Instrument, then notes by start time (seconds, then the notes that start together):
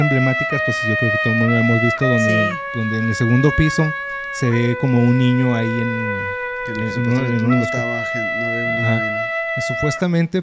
trumpet
0.00 E5
0.50 D#5
1.47 E5
2.00 D#5
2.50 C#5
4.51 B4
7.48 E5